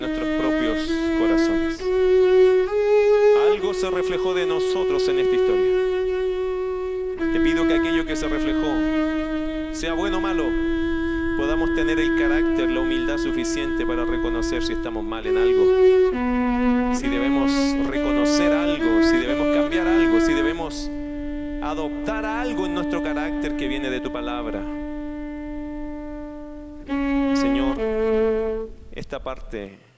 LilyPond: \new Staff \with { instrumentName = "viola" } { \time 4/4 \tempo 4 = 67 dis'4 e'4 fis'4 gis'4 | fis'1 | e'4 dis'2 e'4~ | e'1~ |
e'4 fis'4 b4 cis'4 | d'4 e'8 d'8 e'4 d'4~ | d'1~ | d'2 cis'4 a4 | }